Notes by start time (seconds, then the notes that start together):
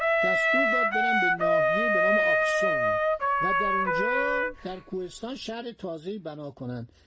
0.00 E5
0.91 F#5
1.39 D#5
3.19 C#5
3.86 B4